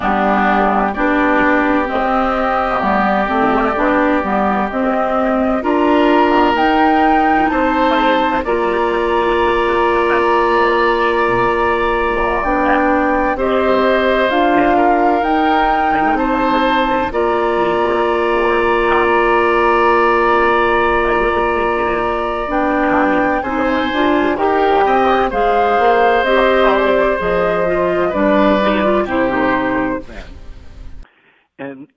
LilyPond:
<<
  \new Staff \with { instrumentName = "flute" } { \time 4/4 \tempo 4 = 64 g'4 d''4 dis''4 d''4~ | d''4 dis''4 ais''4 g''4 | a''4 ais''2.~ | ais''4~ ais''16 g''4 dis''4 f''8.~ |
f''16 g''4 a''4 ais''4.~ ais''16~ | ais''1 | g''4 gis''4 g''4 f''4 | dis''8 d''8 dis''4 d''4 c''4 | }
  \new Staff \with { instrumentName = "oboe" } { \time 4/4 d'4 g'2.~ | g'2 ais'2 | c''4 d''2.~ | d''2~ d''16 c''4. ais'16~ |
ais'4~ ais'16 c''4 d''4.~ d''16~ | d''1~ | d''4 c''4 ais'8 dis''8 c''4~ | c''2 b'4 g'4 | }
  \new Staff \with { instrumentName = "clarinet" } { \time 4/4 b4 d'4 c'4 b8 c'8 | d'8 b8 c'4 f'4 dis'4~ | dis'4 f'2.~ | f'4~ f'16 d'4 g'4 f'8.~ |
f'16 dis'2 f'4.~ f'16~ | f'1 | d'4 dis'8 f'8 g'4 gis'4 | g'4 gis'8 f'8 d'8 dis'16 f'16 e'16 dis'8. | }
  \new Staff \with { instrumentName = "bassoon" } { \time 4/4 g4 b4 c'4 g8 a8 | b8 g8 c'4 d'4 dis'4 | c'4 ais2.~ | ais4~ ais16 b4 c'4 d'8.~ |
d'16 dis'4 c'4 ais4.~ ais16~ | ais1 | b4 c'8 d'8 dis'8 c'8 gis8 ais8 | c'4 f4 g4 c4 | }
>>